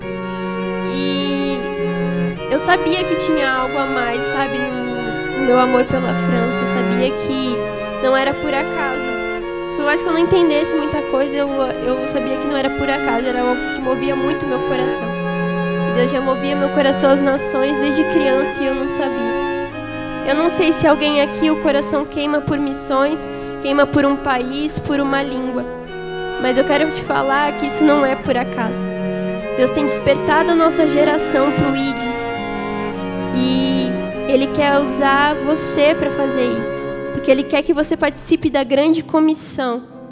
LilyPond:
<<
  \new Staff \with { instrumentName = "violin" } { \time 4/4 \tempo 4 = 51 cis''2 dis''4 f''8 fis''16 gis''16 | fis''4 f''4 dis''4 f''4 | cis''4.~ cis''16 dis''4 f''8 fis''8 gis''16~ | gis''4.~ gis''16 fis''4 gis''4~ gis''16 |
a''8. gis''2 f''4~ f''16~ | f''2 fis''4 f''4 | dis''2 f''2 | dis''2 cis''2 | }
  \new Staff \with { instrumentName = "violin" } { \time 4/4 ais'4 gis'4 ais'8 c''8 cis''4~ | cis''8 c''8 cis''4 c''2 | ais'4.~ ais'16 gis'2 cis''16~ | cis''2~ cis''8. c''4 cis''16~ |
cis''8. dis''4 c''4 cis''4~ cis''16~ | cis''1~ | cis''4 c''8 ais'8 gis'4 ais'4~ | ais'4 gis'8 fis'8 f'2 | }
  \new Staff \with { instrumentName = "viola" } { \time 4/4 fis'4 cis'4 fis'4 gis'4 | fis'4 gis'2 f'4~ | f'4.~ f'16 dis'4 cis'8 dis'8 f'16~ | f'16 fis'8 gis'4 ais'4 gis'8 fis'8 f'16~ |
f'8. dis'4 gis'2~ gis'16~ | gis'2 fis'4 gis'4 | ais'4 gis'8 fis'8 f'8 dis'8 cis'4~ | cis'4 c'4 gis2 | }
  \new Staff \with { instrumentName = "cello" } { \time 4/4 fis4. f8 dis4 cis4 | dis4 f8 fis8 gis4 a4 | ais4.~ ais16 c'4 cis'4 cis16~ | cis16 dis8 f4 fis4 gis4 cis'16~ |
cis'8. c'4 gis4 cis'4~ cis'16~ | cis'4 b4 ais4 gis4 | fis4 gis4 cis'8 c'8 ais8 gis8 | fis4 gis4 cis2 | }
>>